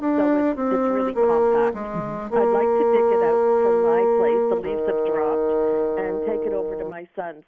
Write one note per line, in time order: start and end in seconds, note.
0.00 0.55 D4
0.55 1.13 C4
1.14 1.72 A#3
1.74 2.30 G#3
2.30 4.60 A#3
4.63 6.92 D#3